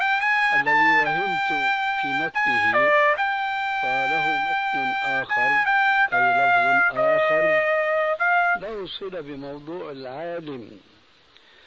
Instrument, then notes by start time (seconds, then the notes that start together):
trumpet
0.00 G5
0.20 G#5
0.65 A5
1.05 G5
2.34 G#5
2.73 D5
3.17 G5
5.28 G#5
5.65 G5
6.11 F5
6.95 D#5
8.18 F5